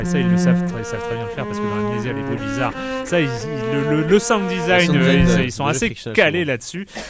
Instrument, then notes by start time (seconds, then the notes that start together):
cello
0.02 F3
0.69 A#3
1.36 G#3
2.05 C#3
2.37 C#4
2.72 C4
3.08 A#3
3.40 A3
4.11 A#3
4.78 F3